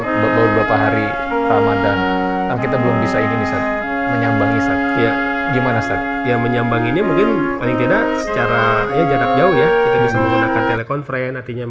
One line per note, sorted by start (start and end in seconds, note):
0.00 0.66 C4
0.00 0.66 D#4
0.00 1.26 G#4
0.00 0.65 D#5
0.65 1.29 C#4
0.65 2.54 C#4
0.65 1.91 F5
1.29 1.92 A#3
1.29 2.56 A#4
1.93 2.57 F#3
1.93 2.56 F#5
2.54 2.83 G#3
2.54 3.81 C4
2.54 7.91 G#4
2.54 3.81 D#5
2.83 3.15 F#3
3.21 3.84 G#3
3.81 6.94 C#3
3.81 6.66 C#4
3.81 6.97 F5
6.66 6.98 D#4
6.94 7.57 C#4
6.94 7.59 F4
6.94 7.28 D#5
7.28 7.59 C#5
7.59 8.26 C4
7.59 8.22 D#4
7.59 8.88 D#5
7.91 8.22 A#4
8.23 8.88 G#3
8.23 9.49 G#4
8.23 8.87 C5
8.87 9.19 C#4
8.87 10.14 C#5
8.87 9.50 F5
9.22 9.51 C4
9.50 10.12 A#3
9.50 10.11 A#4
9.50 10.76 G5
10.11 10.76 C4
10.11 10.74 E4
10.11 10.46 C5
10.47 10.78 A#4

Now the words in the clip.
baru beberapa hari Ramadan. Kan kita belum bisa ini nih saat menyambangi saat. Iya. Gimana saat? Ya menyambanginnya mungkin paling tidak secara ya jarak jauh ya kita bisa menggunakan telekonferensi artinya